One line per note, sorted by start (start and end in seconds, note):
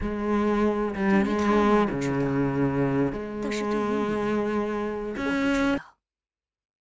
0.01 0.94 G#3
0.95 1.25 G3
1.25 1.88 G#3
1.90 3.12 C#3
3.12 5.15 G#3
5.16 5.78 C#4